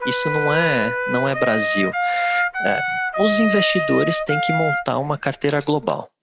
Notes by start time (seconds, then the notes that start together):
0.00 B4
1.32 D#5
1.93 F5
2.53 F#5
3.13 D#5
4.27 F5